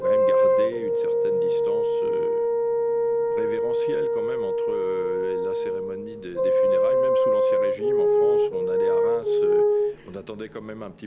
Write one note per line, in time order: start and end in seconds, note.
0.00 0.72 C5
0.72 6.32 A#4
6.35 7.78 C5
7.78 8.51 G#4
8.51 9.22 A#4
9.22 9.95 G#4